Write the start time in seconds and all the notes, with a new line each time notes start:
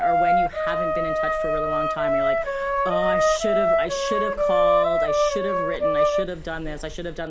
0.00 F5
0.52 D#5
1.96 E5
2.44 C#5
2.89 D#5
3.39 E5
3.88 C#5
4.36 D5
4.83 E5
5.06 D5
5.29 C#5
5.79 D5